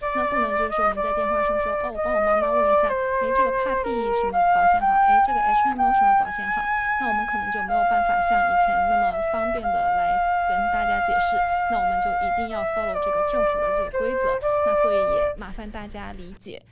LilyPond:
\new Staff \with { instrumentName = "flute" } { \time 4/4 \tempo 4 = 125 d''4. dis''8 d''2 | dis''4 d''4 c''2 | ais'4 f''4 g''4 gis''4 | g''4 gis''2. |
f''2. e''4 | f''1~ | f''2 e''4 d''4~ | d''4 c''4 d''2 | }